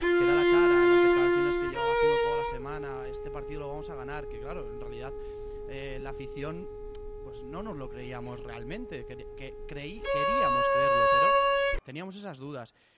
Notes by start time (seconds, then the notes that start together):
0.01 F4
1.73 A#4
2.58 G#4
10.04 C#5